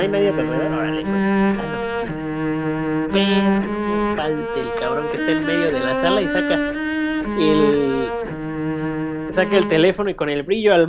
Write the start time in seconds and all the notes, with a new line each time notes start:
0.00 D#3
1.03 G3
1.55 A#3
2.08 D#3
3.09 G3
3.65 G#3
4.18 A#3
5.17 D#4
5.42 D4
5.71 C4
6.22 D4
6.73 D#4
7.24 G#3
7.73 A#3
8.29 D#3
9.32 G#3